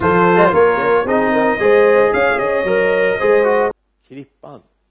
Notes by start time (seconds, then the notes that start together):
0.00 F3 F4 A4 C5
0.50 A#3 A#4 C#5
1.04 C4 D#4 G#4 D#5
1.32 A#4
1.59 G#3 G#4 C5
2.13 C#4 C#5 F5
2.38 D#5
2.63 F#3 A#4
3.18 G#3 G#4 C5
3.44 F#4